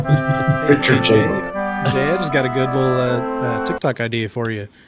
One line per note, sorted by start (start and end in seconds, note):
0.00 1.52 C4
0.00 0.78 C4
0.00 0.76 G4
0.00 0.78 E5
0.76 1.53 F3
0.76 1.52 A4
0.76 2.30 D5
1.53 2.28 G3
1.53 3.06 B3
1.53 1.91 G4
1.93 2.27 F4
2.27 3.04 G#3
2.27 3.41 E4
2.27 2.65 E5
2.65 3.03 D5
3.04 3.78 A3
3.04 3.78 C4
3.04 3.78 C5
3.44 3.78 F#4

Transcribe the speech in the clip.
Richard Jay, Chamberlain. Jay, I just got a good little uh, uh, TikTok idea for you.